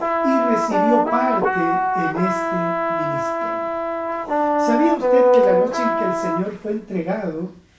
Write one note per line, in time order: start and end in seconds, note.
0.00 0.71 E4
0.71 1.06 D4
1.06 1.42 E4
1.44 2.15 F#4
2.16 4.28 E4
4.28 4.99 D4
5.00 5.71 B3
5.71 6.43 E4